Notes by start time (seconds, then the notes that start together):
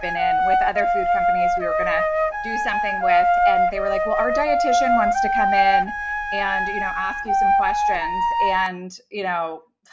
0.00 G#5
0.17 F#5
0.73 F5
1.59 D#5
2.31 G#5
3.00 F5
3.73 D#5
4.44 F5
5.13 G5
5.85 G#5
7.26 G5
7.60 G#5
7.99 A#5